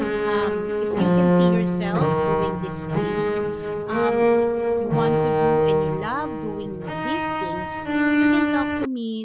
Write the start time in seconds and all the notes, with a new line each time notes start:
0.00 G#3
0.98 F3
1.98 D#3
2.95 G#3
3.93 A#3
4.91 D#3
6.87 D#4
7.85 D4